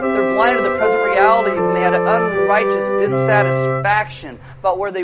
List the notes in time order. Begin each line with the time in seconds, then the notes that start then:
0.00 C4 G4 C5 E5
0.41 B3
0.78 A3 F4 F5
1.14 G3 G4 E5
1.55 F3 A4 D5
2.31 G3 G4 B4
3.06 C3 C5 E5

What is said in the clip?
They're blinded to the present realities and they had an unrighteous dissatisfaction about where they